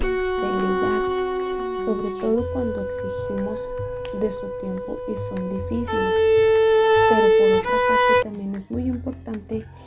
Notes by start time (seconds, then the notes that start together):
0.02 F#4
2.34 B4
5.87 A4
7.64 B4